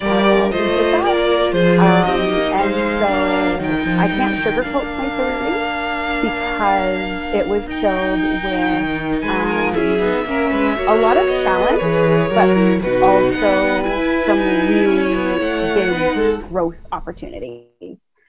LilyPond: <<
  \new Staff \with { instrumentName = "violin" } { \time 4/4 \tempo 4 = 117 d''4 dis''4 d''4 c''8 d''8 | dis''4 f''2 g''4~ | g''4 f''2.~ | f''2. g''4~ |
g''2 gis''4 e''4~ | e''2 dis''4 cis''4~ | cis''4 b'4 fis''4 gis''4~ | gis''2 fis''2 | }
  \new Staff \with { instrumentName = "violin" } { \time 4/4 ais'4 c''4 ais'4 gis'4 | g'4 c''4 ais'2~ | ais'1~ | ais'1~ |
ais'2 b'8 ais'8 gis'4 | ais'8 b'8 cis''4. b'4. | ais'4 fis'4 b'2~ | b'4 cis''2 b'8 a'8 | }
  \new Staff \with { instrumentName = "viola" } { \time 4/4 g'4 f'2. | dis'2 d'4 dis'4~ | dis'4 d'2.~ | d'2. dis'4~ |
dis'2. e'8 dis'8 | cis'4 fis'4. gis'16 a'16 gis'4 | fis'8 e'8 dis'2 e'4~ | e'2. dis'4 | }
  \new Staff \with { instrumentName = "cello" } { \time 4/4 g4 a4 ais4 f4 | c'8 ais8 gis4 ais4 dis8 f8 | g8 dis8 ais2.~ | ais2. dis'4~ |
dis'4 dis4 gis4 cis'8 b8 | ais8 gis8 ais4 b4 e4 | fis4 b,4 b4 e'4 | dis'4 cis'8 b8 a4 b8 gis8 | }
>>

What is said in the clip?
at all. We did that. Um, and so i can't sugarcoat my 30s because it was filled with um, a lot of challenge, but also some really big growth opportunities.